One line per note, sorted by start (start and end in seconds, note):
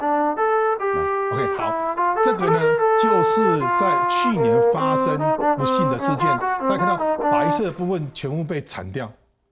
0.00 0.36 D4
0.36 0.76 A4
0.79 1.59 G4
1.59 1.96 E4
1.96 2.15 F4
2.15 2.35 A4
2.40 2.47 G4
2.47 2.57 A4
2.60 2.79 A#4
2.79 3.59 A4
3.59 4.35 F4
4.35 4.75 A#3
4.78 5.18 C4
5.19 5.39 D#4
5.40 5.57 D4
5.57 5.97 C4
5.97 6.17 C#4
6.19 6.39 F4
6.40 6.59 F#4
6.59 6.78 C4
6.78 6.98 F4
6.98 7.18 D#4
7.22 7.62 D4